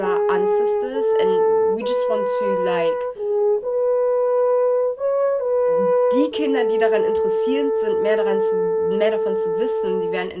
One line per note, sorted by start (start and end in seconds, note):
0.01 0.91 G#4
0.92 1.80 A4
1.80 3.15 B4
3.16 3.61 G#4
3.63 4.97 B4
4.97 5.40 C#5
5.40 6.30 B4
6.32 10.38 A4